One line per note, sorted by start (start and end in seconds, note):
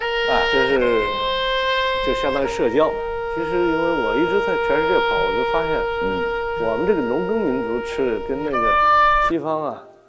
0.00 0.79 A#4
0.80 2.42 C5
2.43 8.51 A#4
8.52 9.31 D5